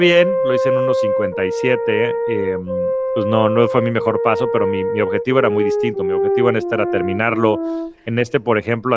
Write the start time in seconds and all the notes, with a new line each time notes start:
0.00 C5
1.31 A#4
2.66 C5
3.96 A#4
5.27 G#4
5.93 G4
6.56 F4
7.27 E4